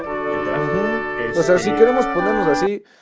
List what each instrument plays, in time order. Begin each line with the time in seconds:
0.00 bassoon D3, clarinet F#4, oboe A4, flute D5
1.36 clarinet G4, flute E5
1.61 bassoon D4, clarinet A4, oboe D5, flute F#5
1.91 bassoon C#4
2.16 bassoon B3, clarinet D4, flute G5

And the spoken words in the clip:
el draft. O sea, si este queremos ponernos así,